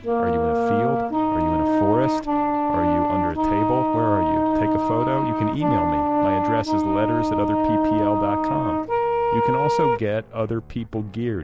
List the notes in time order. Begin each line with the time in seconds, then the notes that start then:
0.00 A#3
1.10 D#4
2.22 D4
3.33 D#4
5.57 D4
6.63 D#4
8.87 A#4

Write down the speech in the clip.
Are you in a field? Are you in a forest? Are you under a table? Where are you? Take a photo. You can email me. My address is letters at otherppl.com. You can also get other people gear.